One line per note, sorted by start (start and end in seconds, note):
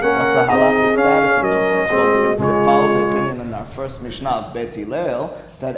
0.00 0.50 A#3
0.00 0.48 C#4
0.00 0.47 A#4
0.00 0.49 F#5
0.47 0.95 C4
0.47 0.93 D#4
0.47 1.41 G#4
0.47 0.96 D#5
0.93 1.88 C#4
0.93 1.40 C#4
0.93 1.43 F5
1.40 1.88 F#3
1.40 1.89 A#4
1.40 2.38 D#5
1.89 2.37 G#3
1.89 2.37 C4
1.89 2.14 G#4
2.14 2.38 F#4
2.37 3.33 C#3
2.37 3.32 G#3
2.37 3.34 F4
2.37 3.37 C#5